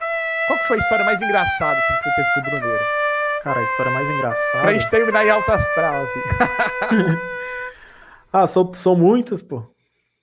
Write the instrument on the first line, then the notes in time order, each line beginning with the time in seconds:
trumpet
0.00 E5
0.77 F5
1.20 G5
1.60 E5
2.02 F5
2.43 E5
2.61 D5
3.46 C5
4.29 D5
4.69 E5
4.91 D5
5.11 C5
5.51 D5
5.91 B4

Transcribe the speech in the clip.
Qual que foi a história mais engraçada assim que você teve com o Bruneira? Cara, a história mais engraçada. Pra gente terminar em alta astral, assim. ah, são, são muitas, pô.